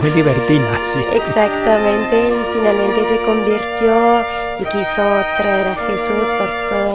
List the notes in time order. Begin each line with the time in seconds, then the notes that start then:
0.00 A#3 F4 D5 A#5
1.13 G4 D#5
1.21 D#4
1.45 D4
1.71 C4 F4 A5
2.29 A#3 D5 A#5
3.47 A#4 F5
4.64 D#4 D#5 G5
5.75 A#3 D5 F5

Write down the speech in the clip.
muy libertina, sí. Exactamente, y finalmente se convirtió y quiso traer a Jesús por todo